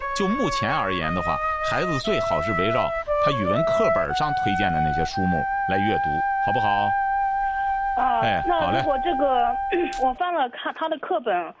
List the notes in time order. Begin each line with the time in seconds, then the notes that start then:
0.00 C#5
1.01 D#5
2.03 E5
3.06 D5
3.31 C#5
3.43 D5
3.54 E5
4.07 F#5
5.07 G5